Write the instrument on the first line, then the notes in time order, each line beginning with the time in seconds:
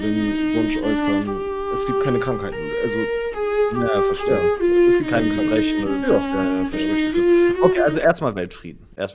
viola
0.00 D#4
0.82 D4
1.26 G4
2.52 A#4
3.34 G#4
3.74 G4
4.18 G#4
4.60 F4
5.02 D#4
5.86 C#4
6.72 D#4
7.13 F4
7.54 F#4
7.75 F4
7.85 D#4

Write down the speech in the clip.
den Wunsch äußern: „Es gibt keine Krankheiten.“ Also Ja, verstehe. ja, es gibt Keine keine. Gebrechen oder so Ja, was. Ja, ja, ja, verstehe. richtig. Okay, also erst mal Weltfrieden. Erst